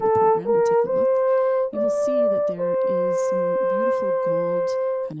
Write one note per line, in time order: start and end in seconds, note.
0.00 0.42 A4
0.45 0.86 A#4
0.86 1.71 C5
1.73 2.57 D5
2.57 5.13 C5